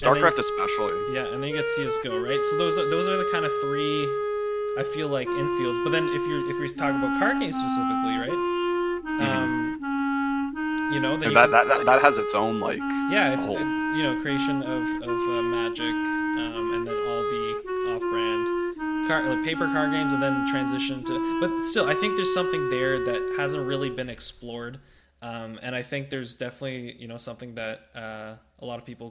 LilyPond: \new Staff \with { instrumentName = "clarinet" } { \time 4/4 \tempo 4 = 80 gis'2 ais'8 a'16 fis'16 gis'4~ | gis'2. f'4~ | f'4 cis'4 c'4 f'4 | dis'4 cis'4 dis'4 gis'4~ |
gis'4 cis'4 dis'4 cis'8 dis'8 | f'4 dis'4 f'8 gis'4 fis'8 | f'4 dis'4 cis'2 | e'4 fis'2. | }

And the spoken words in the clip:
StarCraft especially. Yeah, and then you get CS:GO, right? So those are, those are the kind of three I feel like infields. But then if you're if we talk about card games specifically, right? Um, you know, Mm-hmm. You that, can- that that that has its own like yeah, it's whole- it- you know creation of of uh, Magic, um, and then all the off-brand card like paper card games, and then the transition to. But still, I think there's something there that hasn't really been explored, um, and I think there's definitely you know something that uh, a lot of people